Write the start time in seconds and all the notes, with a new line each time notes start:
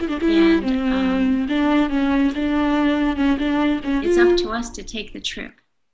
0.00 E4
0.08 D4
0.21 E4
0.62 C4
1.48 D4
1.89 C#4
2.35 D4
3.16 C#4
3.38 D4
3.84 C#4
4.04 F4